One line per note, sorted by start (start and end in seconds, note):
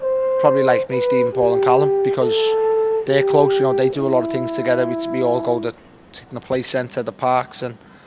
0.00 0.88 C5
0.89 1.32 B4
1.32 2.18 G4
2.18 3.06 A4
3.06 3.94 G4
3.97 5.73 E4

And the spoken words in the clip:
probably like me, Stephen, Paul, and Callum because they're close. You know, they do a lot of things together. We, we all go to the play centre, the parks, and